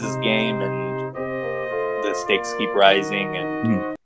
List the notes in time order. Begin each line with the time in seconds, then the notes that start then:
0.00 C3 D#4 G4 C5
1.12 C4 G4 C5 D#5
1.41 A#3
1.69 A3 F4
2.24 A#3 A#4 D5
2.81 D#3 F#4 D#5
3.39 D#4
3.67 C5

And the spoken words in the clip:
this game and the stakes keep rising and Mhm.